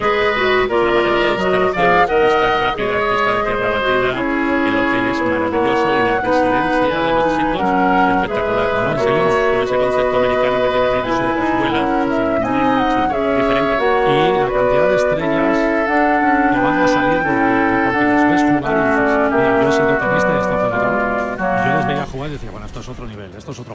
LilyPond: <<
  \new Staff \with { instrumentName = "flute" } { \time 4/4 \tempo 4 = 87 dis''4 d''4 dis''8 f''8 fis''4 | dis''2 cis''2 | fis''2 gis''4 fis''4 | e''2 dis''2 |
gis''4 fis''8 e''8 gis''8 fis''8 e''4 | fis''4 d''4 e''4 fis''4 | g''2 fis''4 e''8 d''8 | e''4 d''2 cis''4 | }
  \new Staff \with { instrumentName = "oboe" } { \time 4/4 b'4 ais'4. d''8 dis''4 | cis''4 c''4 gis'2 | cis''4 b'2 ais'4 | b'4 cis''4 b'2~ |
b'4 ais'4 dis''4 cis''4~ | cis''4 b'4 a'2 | b'4 a'2 fis'4 | g'8 fis'4. f'4 fis'4 | }
  \new Staff \with { instrumentName = "clarinet" } { \time 4/4 gis'8 fis'8 f'4 fis'8 gis'8 ais'4 | gis'4. fis'8 e'2~ | e'4 dis'4 e'8 dis'8 cis'4 | gis'4 fis'2. |
e'2 dis'4 gis'4 | fis'2 e'4 d'4~ | d'4 e'4 d'4 cis'4~ | cis'4 fis4 gis4 ais4 | }
  \new Staff \with { instrumentName = "bassoon" } { \time 4/4 gis4 ais8 gis8 fis8 f8 dis4 | gis2 cis'4. b8 | ais4 b4 e4 fis4 | gis4 ais4 b2 |
e'8 dis'8 cis'4 c'4 cis'4 | ais4 b4 cis'4 d'8 cis'8 | b4 cis'4 d'4 a4 | ais4 b4 b,4 fis4 | }
>>